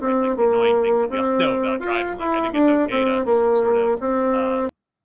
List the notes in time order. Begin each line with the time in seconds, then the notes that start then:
0.00 C4
0.36 A#3
1.09 C4
1.79 F4
2.19 E4
2.52 D4
2.90 C4
3.25 A#3
4.00 C4